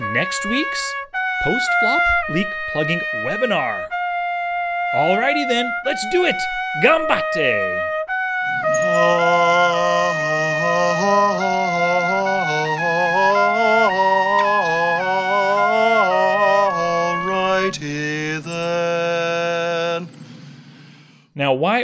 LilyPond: \new Staff \with { instrumentName = "trumpet" } { \time 4/4 \tempo 4 = 108 cis''2 fis''4 f''4 | dis''2. f''4~ | f''2~ f''8 fis''4.~ | fis''8 dis''2 fis''4 dis''8~ |
dis''8 f''4 dis''2~ dis''8~ | dis''8 f''4. fis''8. ais''16 gis''4 | f''4 ais''4 gis''4 fis''4 | f''4 dis''4 cis''2 | }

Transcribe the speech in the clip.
next week's post flop leak plugging webinar. Alrighty then, let's do it! Gambate! Alrighty why